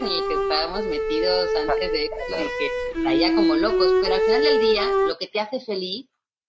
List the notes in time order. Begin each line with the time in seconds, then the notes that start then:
0.00 G4
0.73 A4
2.19 B4
2.94 E4
3.68 F#4
4.04 A4
4.76 G4